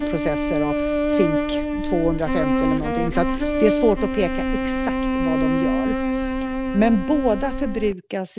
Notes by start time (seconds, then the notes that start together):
0.00 D4
2.25 C4
2.83 A#3
3.13 C4
3.39 D4
3.95 C4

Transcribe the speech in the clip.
processer och zink 250 eller någonting. Så att det är svårt att peka exakt vad de gör. Men båda förbrukas